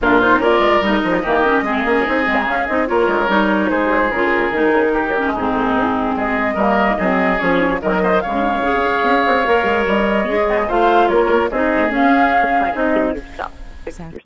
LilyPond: <<
  \new Staff \with { instrumentName = "flute" } { \time 4/4 \tempo 4 = 146 ais'8 c''8 d''4 dis''2~ | dis''2 f''8 dis''8 cis''4~ | cis''4 c''4 ais'2~ | ais'4 gis'2 dis''4~ |
dis''2 cis''4 dis''4 | f''1 | dis''2 f''4 cis''4 | dis''4 f''2 dis''4 | }
  \new Staff \with { instrumentName = "oboe" } { \time 4/4 f'4 ais'2 g'4 | gis'2. ais'4~ | ais'4 gis'2. | g'4 dis'2 gis'4 |
ais'4 gis'2 ais'8 c''8 | cis''1~ | cis''2 c''4 ais'4 | gis'1 | }
  \new Staff \with { instrumentName = "clarinet" } { \time 4/4 d'8 dis'8 f'4 dis'4 ais8 cis'8 | c'8 cis'8 dis'8 c'8 cis'8 dis'8 f'4 | dis'2 f'4 dis'4~ | dis'8 cis'8 c'2. |
ais4 c'4 cis'4 fis4 | gis4 gis'2 ais'4~ | ais'4 gis'4 f'2 | dis'4 cis'2 dis'4 | }
  \new Staff \with { instrumentName = "bassoon" } { \time 4/4 ais,4 ais8 gis8 g8 f8 dis4 | gis8 ais8 c'8 gis8 cis'8 c'8 ais8 gis8 | g4 gis4 cis4 dis4~ | dis4 gis,2 gis4 |
g4 fis4 f4 dis4 | cis2 cis'8 c'8 ais8 gis8 | g4 gis4 a4 ais4 | c'4 cis'2 c'4 | }
>>